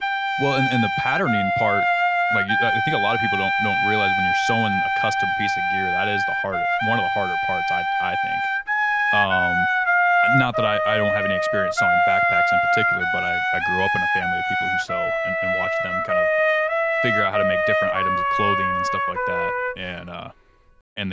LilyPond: \new Staff \with { instrumentName = "trumpet" } { \time 4/4 \tempo 4 = 97 g''2 f''2 | g''1~ | g''2~ g''8 f''8 g''4~ | g''2 gis''4 fis''4 |
f''4 dis''2 f''4~ | f''4 fis''4 gis''4 fis''4 | e''2 dis''4 e''4 | dis''4 cis''2 b'4 | }